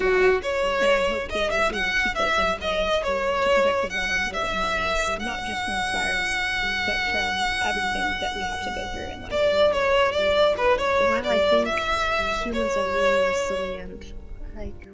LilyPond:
\new Staff \with { instrumentName = "violin" } { \time 4/4 \tempo 4 = 139 fis'4 cis''2 dis''8 e''8 | fis''4 e''4 dis''4 cis''4~ | cis''4 fis''4 e''2 | fis''1~ |
fis''1~ | fis''4. d''4 cis''4 d''8~ | d''8 b'8 cis''4 d''4 e''4~ | e''4 cis''2. | }